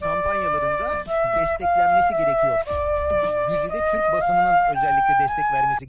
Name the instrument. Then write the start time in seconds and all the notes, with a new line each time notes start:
flute
0.00 D5
1.06 E5
1.61 F5
2.11 E5
2.65 D5
3.68 D#5
4.21 F5
4.74 G5
5.26 G#5